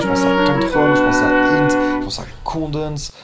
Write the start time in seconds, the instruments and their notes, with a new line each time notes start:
0.00 bassoon F#3, clarinet C#4, oboe A#4, flute C#5
0.36 clarinet D4
0.54 clarinet E4
0.69 bassoon B2, clarinet D4, oboe F#4, flute B4